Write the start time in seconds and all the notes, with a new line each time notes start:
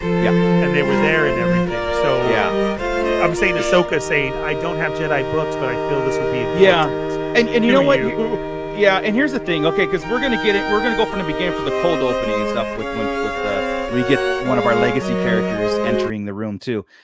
0.00 F3 F4 A4 C5
0.82 G3 A#4
1.11 A3 C5
1.38 F3
1.66 A#3 A#4 D5
2.20 A3 G4 D#5
2.49 G3
2.77 A3 F4 C5 F5
3.04 D#5
3.32 A#3 A#4 D5
3.88 D#3 G4 D#5
9.43 G4
9.99 D#4 A#4 G5
11.08 D#4 G4 D#5
11.67 C4 C5
12.22 G#3 G#4
12.77 C#4 C#5 F5
13.35 C4
13.88 A#3 F#4 F#5
14.43 G#3 G#4 F5
14.99 F#3 A#4 D#5
15.53 G#3 G#4 C5
15.84 F#4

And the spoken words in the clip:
Yeah. and they were there and everything. So yeah I'm saying Ahsoka saying, I don't have Jedi books, but I feel this would be important. Yeah, and and you know what you. Yeah, and here's the thing, okay, because we're gonna get it. We're gonna go from the beginning for the cold opening and stuff with when with the when we get one of our legacy characters entering the room too.